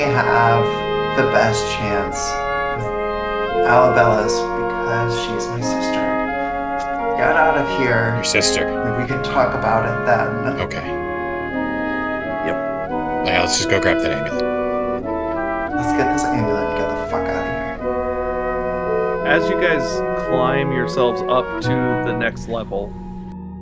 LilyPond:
<<
  \new Staff \with { instrumentName = "flute" } { \time 4/4 \tempo 4 = 86 dis''2. f''4 | dis''4 f''4 cis''2 | dis''4 f''2 dis''4~ | dis''4 cis''2.~ |
cis''8 dis''4 e''4 fis''4 e''8~ | e''8 d''4 e''4 fis''4 e''8~ | e''4. dis''2 e''8~ | e''8 dis''4 cis''4. b'4 | }
  \new Staff \with { instrumentName = "oboe" } { \time 4/4 c''2. cis''4 | c''2 ais'2 | gis'2 ais'2 | gis'8 fis'8 f'2~ f'8 gis'8~ |
gis'2~ gis'8 b'4.~ | b'4. a'8 g'8 fis'4 b'8~ | b'8 cis''4 b'2~ b'8~ | b'2~ b'8 ais'8 fis'4 | }
  \new Staff \with { instrumentName = "saxophone" } { \time 4/4 gis'1~ | gis'4 f'2. | dis'4 cis'2. | c'4 gis2~ gis8 f'8~ |
f'8 dis'4 cis'4 dis'4 e'8~ | e'8 fis'4 e'4 d'4.~ | d'8 cis'4 fis'2 e'8~ | e'8 fis'8 gis'4 fis'8. e'16 dis'4 | }
  \new Staff \with { instrumentName = "tuba" } { \time 4/4 gis2. cis'4 | gis4 a4 ais2 | c'4 cis'4 ais4 fis4 | gis4 cis2~ cis8 cis'8~ |
cis'8 c'4 cis'4 b4 e'8~ | e'8 b4 cis'4 d'4 gis8~ | gis8 ais4 b4. a8 gis8~ | gis8 fis8 e4 fis4 b,4 | }
>>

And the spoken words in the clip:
have the best chance with Alabella's because she's my sister. Get out of here, Your sister. and we can talk about it then. Okay. Yep. Yeah, let's just go grab that amulet. Let's get this amulet and get the fuck out of here. As you guys climb yourselves up to the next level,